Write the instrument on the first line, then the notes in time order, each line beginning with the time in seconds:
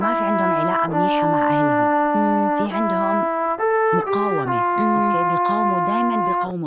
trombone
0.00 E4
0.90 D4
2.70 E4
3.59 A4
4.05 G4
4.47 F4